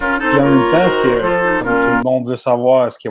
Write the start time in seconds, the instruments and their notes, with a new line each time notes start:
0.00 bassoon C#4, clarinet C#4, oboe F4, flute A#4
0.18 bassoon C4, clarinet D#4, oboe A4, flute C5
0.41 bassoon A#3, clarinet F4, oboe A#4, flute C#5
0.80 bassoon D#3, clarinet F#4, flute C5
1.20 bassoon F3, clarinet F4, oboe A4
1.43 clarinet D#4
1.63 bassoon A#2, clarinet C#4, oboe F4, flute A#4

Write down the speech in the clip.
Puis en même temps, est-ce que, comme tout le monde veut savoir, est-ce qu'il y